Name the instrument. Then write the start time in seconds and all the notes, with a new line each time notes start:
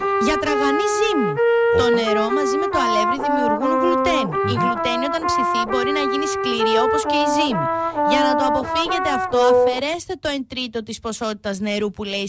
trombone
0.00 G4
0.45 G#4
1.36 A#4
2.06 G#4
2.28 G4
2.72 F4
3.20 D4
3.60 C4
4.32 G4
4.56 F4
4.76 E4
5.21 F4
5.69 G4
6.58 A4
7.04 D4
7.51 E4
7.94 D4
8.63 E4
8.88 F#4
9.30 B3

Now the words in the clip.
Για τραγανή ζύμη. Όπα. Το νερό μαζί με το αλεύρι δημιουργούν γλουτένη. Η γλουτένη όταν ψηθεί μπορεί να γίνει σκληρή όπως και η ζύμη. Για να το αποφύγετε αυτό αφαιρέστε το εν τρίτο της ποσότητας νερού που λέει η